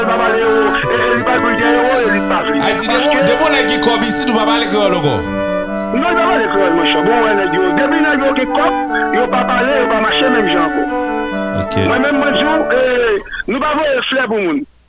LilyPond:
<<
  \new Staff \with { instrumentName = "flute" } { \time 4/4 \tempo 4 = 149 fis'4 cis''4 d''4 e''4 | fis''4 e''2 fis''4~ | fis''1~ | fis''4 d''4 e''2 |
fis''1~ | fis''4 g''4 fis''4 e''4~ | e''4 fis''2. | e''2 d''2 | }
  \new Staff \with { instrumentName = "oboe" } { \time 4/4 cis'4 fis'4 b'4 a'4~ | a'4 b'4 a'2~ | a'1 | b'2. a'4~ |
a'1~ | a'4 b'4 fis'4 b'4 | a'2. b'4~ | b'4 a'8 g'8 fis'2 | }
  \new Staff \with { instrumentName = "clarinet" } { \time 4/4 a4 cis'4 fis'4 e'4 | d'8. cis'16 d'4 cis'4 d'4~ | d'1~ | d'2. cis'4 |
d'1~ | d'1 | cis'4 d'2.~ | d'4 cis'4 a2 | }
  \new Staff \with { instrumentName = "bassoon" } { \time 4/4 fis8 gis8 a4 b4 cis'4 | d'4 g4 a4 d4~ | d2. d'8 cis'8 | b8 a8 g8 fis8 g4 a4 |
d2. d'4 | cis'4 b4 a4 g4 | a4 d4 d'8 cis'8 b8 a8 | g4 a4 d2 | }
>>